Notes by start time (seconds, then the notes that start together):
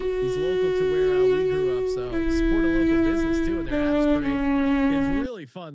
0.00 F#4
2.11 E4
3.70 D4
4.22 C#4